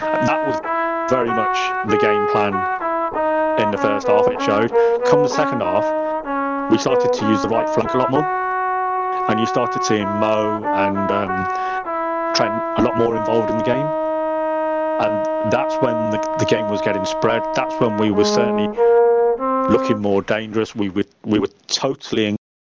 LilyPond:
\new Staff \with { instrumentName = "trombone" } { \time 4/4 \tempo 4 = 96 dis'4 e'4 fis'4 gis'4 | fis'8 e'8 dis'4 cis'8 b8 cis'8 ais8 | b8 cis'8 dis'4 cis'4 b8 cis'8 | dis'8 e'8 fis'2. |
e'4 d'8 e'8 fis'4 e'4~ | e'4 dis'2.~ | dis'1~ | dis'4 gis4 ais4 c'4 | }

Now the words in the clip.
that was very much the game plan in the first half. It showed. Come the second half, we started to use the right flank a lot more, and you started seeing Mo and um, Trent a lot more involved in the game. And that's when the, the game was getting spread. That's when we were certainly looking more dangerous. We were we were totally in